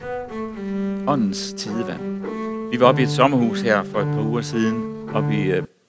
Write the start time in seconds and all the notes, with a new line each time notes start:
0.01 B3
0.30 A3
0.55 G3
1.70 F#3
1.96 G3
2.27 A3
2.83 D3
3.38 G3
3.97 D3
4.52 A3
5.11 D3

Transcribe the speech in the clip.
Åndens tidevand. Vi var oppe i et sommerhus her for et par uger siden, oppe i øh,